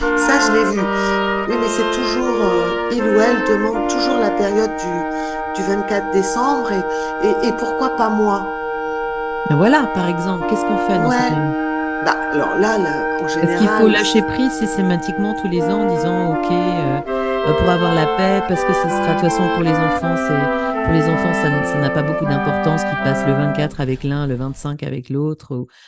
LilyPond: <<
  \new Staff \with { instrumentName = "flute" } { \time 4/4 \tempo 4 = 81 ais'8 c''8 dis''2 d''4 | c''4 f''4 g''2~ | g''1~ | g''2 f''4 g''4~ |
g''1~ | g''4 f''2 e''4 | fis''4 g''4. f''8 e''4~ | e''4 d''2 e''4 | }
  \new Staff \with { instrumentName = "oboe" } { \time 4/4 f'4 ais'4 c''4 ais'4 | a'4 ais'2.~ | ais'1~ | ais'1~ |
ais'1~ | ais'2. c''4~ | c''4 d''8 b'8 c''8 d''8 g'4 | a'2 g'2 | }
  \new Staff \with { instrumentName = "clarinet" } { \time 4/4 d'4 g'4 f'2 | dis'4 f'4 dis'2~ | dis'1~ | dis'2 f'4 dis'4~ |
dis'1~ | dis'4 d'8 dis'8 f'4 g'4 | a'4 g'8 f'8 e'8 d'8 c'4~ | c'2 b4 g4 | }
  \new Staff \with { instrumentName = "bassoon" } { \time 4/4 ais8 a8 g4 a4 ais4 | c'4 d'4 dis'2 | dis1~ | dis4 dis'4 d'4 dis'4~ |
dis'4 dis2.~ | dis4 ais4 d'4 c'8 ais8 | a4 b8 g8 a8 b8 c'8 b8 | a8 g8 f4 g4 c4 | }
>>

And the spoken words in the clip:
Ça, je l'ai vu. Oui, mais c'est toujours, euh, il ou elle demande toujours la période du, du 24 décembre et, et, pourquoi pas moi? Voilà, par exemple, qu'est-ce qu'on fait dans ouais. Bah, alors là, là en général. Est-ce qu'il faut lâcher prise systématiquement tous les ans en disant, OK, euh, euh, pour avoir la paix, parce que ce sera, de toute façon, pour les enfants, c'est, pour les enfants, ça, n'a pas beaucoup d'importance qu'ils passent le 24 avec l'un, le 25 avec l'autre.